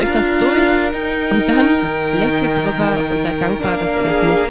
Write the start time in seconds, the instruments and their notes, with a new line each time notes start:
0.00 cello D4, viola F4, violin A#4 F5
0.92 viola D#4, cello D#4, violin G5
1.82 cello D#3
3.58 cello A#3, viola D4, violin F5
4.07 violin G#4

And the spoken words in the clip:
euch das durch und dann lächelt drüber und seid dankbar, dass ihr das nicht